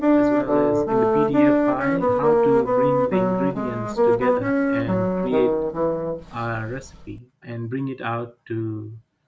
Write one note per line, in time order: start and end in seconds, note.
0.00 0.44 D4
0.46 0.85 D3
0.85 1.29 A3
1.32 1.76 D4
1.77 1.99 C#4
1.99 2.21 B3
2.21 2.64 A#3
2.64 3.08 B3
3.10 3.54 F#3
3.54 3.95 G#3
3.95 4.17 A#3
4.19 4.39 B3
4.39 4.83 C#4
4.87 5.29 F#3
5.29 5.73 D#3
5.73 6.17 E3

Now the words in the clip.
as well as in the PTFI how to bring the ingredients together and create a recipe and bring it out to